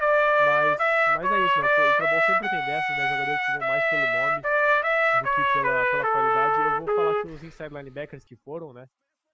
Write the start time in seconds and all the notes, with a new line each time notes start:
0.00 D5
0.78 E5
1.22 C#5
1.62 D5
2.00 E5
2.42 F#5
3.60 E5
4.43 D5
4.83 E5
5.24 C#5
5.63 B4
6.03 A4
6.87 G#4